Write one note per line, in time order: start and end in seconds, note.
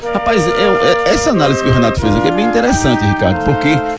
0.00 1.32 A#3
0.00 1.31 A#4
0.00 1.34 D5
0.00 1.31 F5
1.31 2.00 C4
1.31 1.97 G4
1.31 1.97 C5
1.31 1.97 D#5
1.97 2.62 D4
1.97 2.64 F4
1.97 2.30 A#4
1.97 2.64 F5
2.33 2.65 G#4
2.62 3.28 D#4
2.62 3.96 D#4
2.62 3.30 G4
2.62 3.30 G5
3.30 3.97 A3
3.30 3.96 C5
3.30 3.96 F5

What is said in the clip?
Rapaz, é, é, essa análise que o Renato fez aqui é bem interessante, Ricardo, porque